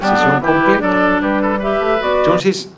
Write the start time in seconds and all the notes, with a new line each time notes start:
0.00 G3 B3 D4 G4
0.18 F#3 A4
0.39 E3 E4 G4 B4
0.77 F#3 D4 A4 D5
1.21 G3 G4 B4
1.42 A4
1.58 G4 B4 E5
1.79 A3
1.99 B3 F#4 D5